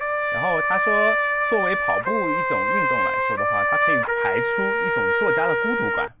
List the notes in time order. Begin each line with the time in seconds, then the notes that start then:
0.00 D5
2.05 C5
3.37 D5
4.07 A#4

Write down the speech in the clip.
然后他说，作为跑步一种运动来说的话，它可以排出一种作家的孤独感。